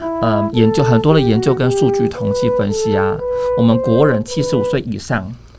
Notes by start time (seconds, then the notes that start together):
0.00 E4
0.53 A4
1.07 G4
1.33 F#4
1.59 G4
2.14 B4
2.67 A4
3.18 B4
3.68 C5
4.28 B4